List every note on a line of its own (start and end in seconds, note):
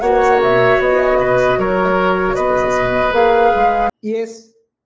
0.00 0.78 A#3
0.00 3.12 F#4
0.00 1.18 C#5
0.00 0.39 F#5
0.42 0.81 E5
0.79 1.56 B3
0.79 1.59 D#5
1.19 1.58 B4
1.58 2.36 F#3
1.58 2.34 A#4
1.58 2.34 C#5
2.34 3.12 B3
2.34 3.90 B4
2.34 3.12 D#5
3.12 3.51 A#3
3.12 3.90 G#4
3.12 3.90 F5
3.55 3.90 G#3